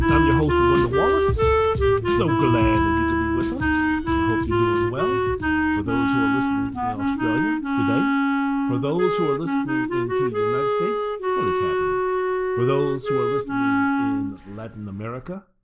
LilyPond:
\new Staff \with { instrumentName = "clarinet" } { \time 4/4 \tempo 4 = 134 e'4 f'4 g'4 a'4 | g'8 f'8 e'2. | dis'4 e'4 f'4 fis'4 | dis'4 cis'2 b8 cis'8 |
dis'4 cis'2. | gis'4 cis'8 dis'8 f'8 fis'8 gis'4~ | gis'4 fis'2.~ | fis'4 gis'4 cis'2 | }